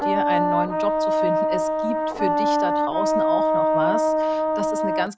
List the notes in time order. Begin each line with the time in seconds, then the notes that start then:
0.00 D4
0.68 D#4
2.18 D4
2.90 D#4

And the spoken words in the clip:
dir, einen neuen Job zu finden. Es gibt für dich da draußen auch noch was. Das ist eine ganz,